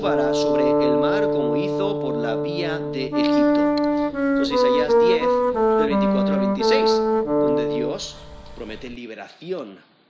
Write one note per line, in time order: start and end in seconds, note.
0.00 3.10 D3
3.10 4.12 D4
4.12 4.47 C#4
4.50 4.84 B3
4.87 5.18 A#3
5.18 5.53 B3
5.53 5.88 A3
5.89 6.57 G3
6.57 7.24 A3
7.24 7.92 D3